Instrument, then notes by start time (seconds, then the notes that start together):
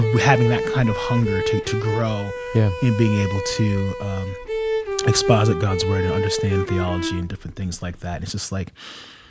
violin
0.00 A4
0.82 B4
1.23 A4
1.65 G4
1.83 A4
2.04 B4
4.47 A4
4.85 G4
5.68 A4
6.49 G4
6.67 F4
6.88 E4